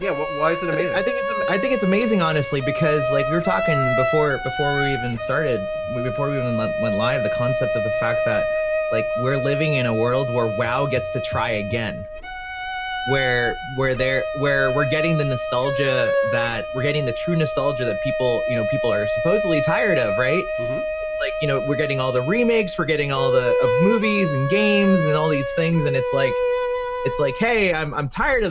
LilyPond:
\new Staff \with { instrumentName = "violin" } { \time 4/4 \tempo 4 = 70 cis''2. dis''4 | e''4 fis''4 dis''2~ | dis''1~ | dis''2~ dis''16 fis''4.~ fis''16~ |
fis''16 dis''2 cis''4 dis''8.~ | dis''1~ | dis''2. b'4 | cis''2 b'2 | }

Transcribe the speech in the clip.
Yeah, why is it amazing? I think, I think it's I think it's amazing, honestly, because like we were talking before before we even started, before we even went live, the concept of the fact that like we're living in a world where WoW gets to try again where where they're where we're getting the nostalgia that we're getting the true nostalgia that people you know people are supposedly tired of right mm-hmm like you know we're getting all the remakes we're getting all the of movies and games and all these things and it's like it's like hey i'm, I'm tired of